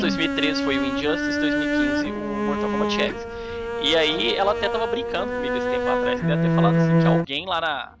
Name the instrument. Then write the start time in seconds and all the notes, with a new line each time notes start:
cello
0.00 C#4
1.03 D4
2.05 G#3
3.10 A#3
5.15 B3
6.21 E3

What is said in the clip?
2013 foi o Injustice, 2015 o Mortal Kombat X. E aí ela até tava brincando comigo esse tempo atrás, que deve ter falado assim, que alguém lá na.